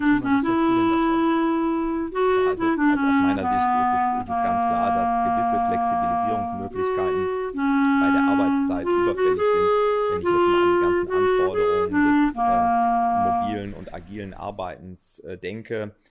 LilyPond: \new Staff \with { instrumentName = "clarinet" } { \time 4/4 \tempo 4 = 141 d'8 cis'8 e'2.~ | e'4 fis'4 e'8 d'8 cis'4 | b2 ais2~ | ais2.~ ais8. fis'16~ |
fis'4.~ fis'16 cis'2~ cis'16~ | cis'8. f'8. fis'8 gis'2 | f'2 fis'4 gis'4 | d'4 ais2. | }